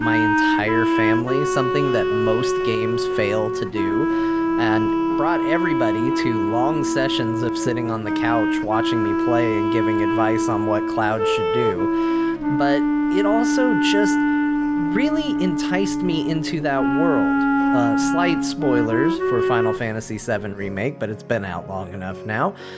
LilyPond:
\new Staff \with { instrumentName = "clarinet" } { \time 4/4 \tempo 4 = 97 dis'4 e'4 fis'2~ | fis'2 e'2~ | e'1~ | e'4 dis'4 e'2~ |
e'2 a'4 e'4 | d'1~ | d'2. cis'4~ | cis'2 d'8 e'8 fis'4 | }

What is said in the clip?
my entire family, something that most games fail to do, and brought everybody to long sessions of sitting on the couch watching me play and giving advice on what Cloud should do. But it also just really enticed me into that world. Uh, slight spoilers for Final Fantasy VII Remake, but it's been out long enough now.